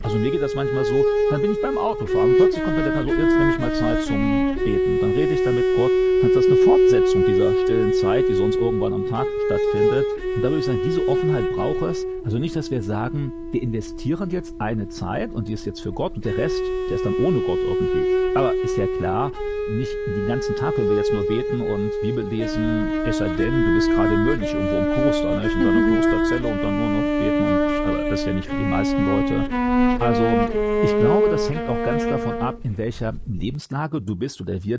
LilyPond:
\new Staff \with { instrumentName = "viola" } { \time 4/4 \tempo 4 = 59 gis'2 fis'8 dis'8 e'8 dis'8 | cis'8 fis'2.~ fis'8~ | fis'4 gis'4 fis'2 | e'1 |
fis'2. gis'4~ | gis'2 dis'4 e'4 | d'4 e'4 d'2 | cis'4 b8 ais8 gis4 ais4 | }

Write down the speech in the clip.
Also mir geht das manchmal so, dann bin ich beim Autofahren und plötzlich kommt mir der, so, jetzt nehme ich mal Zeit zum Beten. Dann rede ich da mit Gott. Dann ist das eine Fortsetzung dieser stillen Zeit, die sonst irgendwann am Tag stattfindet. Und da würde ich sagen, diese Offenheit braucht es. Also nicht, dass wir sagen, wir investieren jetzt eine Zeit und die ist jetzt für Gott und der Rest, der ist dann ohne Gott irgendwie. Aber ist ja klar, nicht den ganzen Tag können wir jetzt nur beten und Bibel lesen, es sei denn, du bist gerade Mönch irgendwo im Kloster, ne? in deiner Klosterzelle und dann nur noch beten und, aber das ist ja nicht für die meisten Leute. Also, ich glaube, das hängt auch ganz davon ab, in welcher Lebenslage du bist oder wir